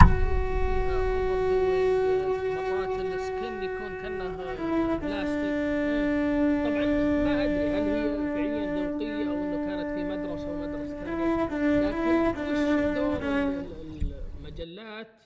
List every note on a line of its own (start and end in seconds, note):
0.00 4.56 F#4
4.56 4.99 E4
5.01 11.05 D4
11.05 11.48 E4
11.50 11.91 D4
11.91 12.33 E4
12.34 13.20 D4
13.20 13.63 C#4